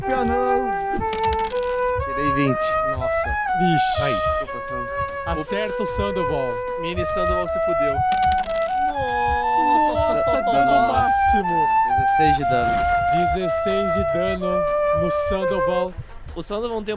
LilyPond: \new Staff \with { instrumentName = "flute" } { \time 4/4 \tempo 4 = 121 g'2 a'4 b'4 | cis''4 dis''4 e''8 gis''8 fis''4 | dis''4 cis''2 b'4~ | b'2 dis''4 e''4 |
fis''4 e''8 fis''8 gis''4 a''4 | e''4 f''4 g''4 a''4 | g''4 f''2 e''4~ | e''4 d''2 c''4 | }